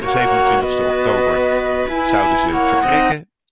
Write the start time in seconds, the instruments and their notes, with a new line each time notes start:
0.00 cello A#3, clarinet F#4, viola C#5, flute F#5
0.60 cello B3, viola B4, flute D#5
1.88 cello E4, clarinet E4, flute G#5
2.51 cello A#3, viola C#5, flute F#5
2.82 cello C4, clarinet D#4, viola D#5